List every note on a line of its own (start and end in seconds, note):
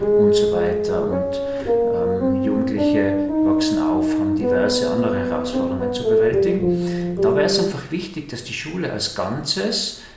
0.00 1.08 G#3
1.10 1.65 C#4
1.66 2.19 A#3
2.19 2.74 C4
2.77 3.29 D4
3.29 4.39 D#4
4.41 5.51 B3
5.53 5.78 C4
5.78 6.03 B3
6.03 6.31 A3
6.32 6.59 G3
6.61 7.16 F3
7.17 7.72 G3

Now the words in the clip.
und so weiter und ähm, Jugendliche wachsen auf, haben diverse andere Herausforderungen zu bewältigen. Da wäre es einfach wichtig, dass die Schule als Ganzes